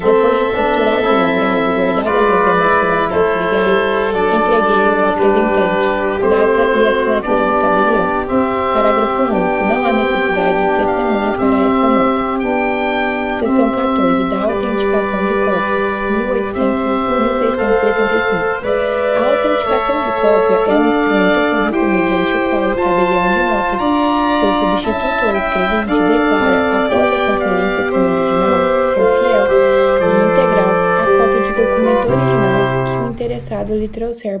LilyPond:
<<
  \new Staff \with { instrumentName = "oboe" } { \time 4/4 \tempo 4 = 58 e''2 d''4 c''4 | d''4 b'4 c''4 d''4 | e''4 g''4. f''8 e''4 | g''4 e''4 d''2 |
e''4 f''4 e''2 | f''4 g''4 a''4 ais''4 | a''8 g''8 f''4 g''8 f''8 e''4 | f''8 e''8 d''2 c''4 | }
  \new Staff \with { instrumentName = "violin" } { \time 4/4 a'2 b'4 a'4~ | a'4 g'4. fis'8 g'4~ | g'1~ | g'2 b'2 |
c''2 d''4 cis''4 | d''4 c''2 d''4 | e''4 d''2 c''4~ | c''2~ c''8 b'8 g'4 | }
  \new Staff \with { instrumentName = "trombone" } { \time 4/4 c'8 d'8 e'4 f'8 e'4. | d'2 c'4 d'4 | c'4 d'8 c'8 d'4 c'4 | d'4 c'4 g'2~ |
g'4 a'4 b'4 a'4~ | a'4 g'4 f'2 | e'4 a'4 g'2 | f'8 g'8 a'4 g'8. f'16 e'4 | }
  \new Staff \with { instrumentName = "tuba" } { \time 4/4 a8 b8 c'4 gis4 a8 g8 | fis4 g4 a4 b4 | c'4 b2 c'4 | b4 c'4 g2 |
c'8 b8 a4 gis4 a4 | d'4 e'4 f'4 d'4 | cis'4 d'8 c'8 b4 c'8 b8 | a8 g8 f4 g4 c4 | }
>>